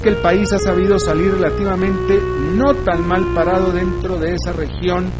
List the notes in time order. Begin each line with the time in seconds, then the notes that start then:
0.00 A#4
0.55 G#4
1.74 F#4
2.89 F4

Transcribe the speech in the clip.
que el país ha sabido salir relativamente no tan mal parado dentro de esa región